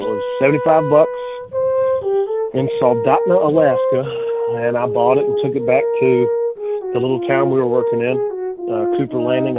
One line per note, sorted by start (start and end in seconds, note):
0.00 1.51 B4
1.51 2.01 C5
2.02 2.26 G4
2.26 2.51 A4
2.54 3.52 A#4
3.52 4.02 C5
4.02 4.78 A#4
4.79 5.55 G#4
5.55 6.55 A#4
6.56 6.81 G#4
6.81 7.06 F#4
7.06 7.57 F4
7.58 8.06 A#4
8.06 8.30 G#4
8.30 8.55 F#4
8.57 9.07 F4
9.07 9.57 D#4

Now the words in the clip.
was seventy five bucks in Soldotna, Alaska, and I bought it and took it back to the little town we were working in, uh, Cooper Landing,